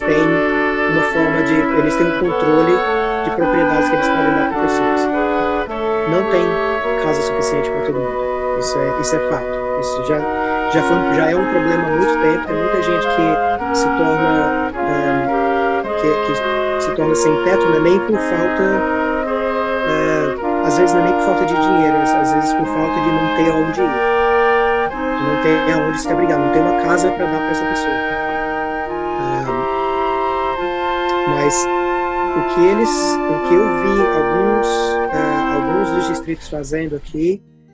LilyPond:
<<
  \new Staff \with { instrumentName = "flute" } { \time 4/4 \tempo 4 = 53 d''4 e''4 fis''4 g''4 | fis''4 e''2 dis''4~ | dis''4 fis''4 gis''4 dis''8 f''8 | fis''4 f''4 dis''4 cis''4 |
dis''2 f''4 g''4 | gis''4 g''4 gis''4 f''4 | g''4. gis''8 ais''4 a''4~ | a''2 g''2 | }
  \new Staff \with { instrumentName = "oboe" } { \time 4/4 a'4. b'8 cis''4 b'4 | a'8 b'8 cis''2 b'4~ | b'4 ais'4 gis'8 ais'8 c''4 | ais'4 gis'8 ais'8 c''4 ais'4 |
gis'8 ais'8 c''4 ais'2 | c''4 d''4 c''4 ais'4~ | ais'2 c''2~ | c''4 d''2 c''8 ais'8 | }
  \new Staff \with { instrumentName = "clarinet" } { \time 4/4 fis'4 e'4 a'4 d'8 e'8 | fis'8 gis'8 a'8 g'8 fis'2~ | fis'4. f'8 dis'4 gis'4 | cis'8 dis'8 f'8 g'8 gis'8 fis'8 f'4 |
dis'4 gis'8 fis'8 f'4 dis'4~ | dis'4 ais'4 dis'4 f'4 | dis'4. f'8 g'4 f'4~ | f'2. e'4 | }
  \new Staff \with { instrumentName = "bassoon" } { \time 4/4 d'4 cis'4 b8 a8 b8 cis'8 | d'4 a4 ais4 b4~ | b4 dis'8 cis'8 c'8 ais8 gis4 | ais8 c'8 cis'4 gis4 ais4 |
c'2 d'4 dis'4 | gis4 ais4 c'4 d'4 | dis'2 e'4 f'4~ | f'8 e'8 d'8 c'8 ais4 c'4 | }
>>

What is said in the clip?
têm uma forma de, eles têm um controle de propriedades que eles podem dar para pessoas. Não tem casa suficiente para todo mundo. Isso é, isso é fato. Isso já, já, foi, já é um problema há muito tempo. Tem muita gente que se torna um, que, que se torna sem teto, não é nem por falta, uh, às vezes não é nem por falta de dinheiro, às vezes por falta de não ter aonde ir, de não ter aonde se abrigar, não ter uma casa para dar para essa pessoa. Uh, mas o que eles, o que eu vi alguns, uh, alguns dos distritos fazendo aqui